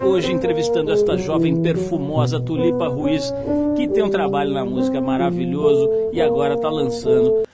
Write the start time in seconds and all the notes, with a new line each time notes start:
0.00 C#4
0.23 C4
0.43 A#3
0.85 G#3
1.10 F#3
1.31 E3
1.74 F#3
2.15 B2
2.56 B3
3.02 C#4
3.46 D4
3.88 G3
4.76 C4
5.17 F3
5.60 A3
6.16 A#3
7.05 A3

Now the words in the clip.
Hoje entrevistando esta jovem perfumosa Tulipa Ruiz, que tem um trabalho na música maravilhoso e agora está lançando